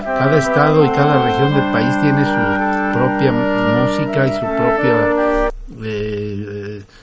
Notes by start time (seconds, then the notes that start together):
0.00 C4 G4 E5
0.41 B3
0.73 A3 C5 F#5
1.48 G3 D4 G5
2.23 A#4
2.59 A4
2.94 A#4
3.32 D5
4.06 E5
4.41 A3 C#4 A4
4.75 D4 D5
4.81 A#3
5.16 G4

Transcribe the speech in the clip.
Cada estado y cada región del país tiene su propia música y su propia eh,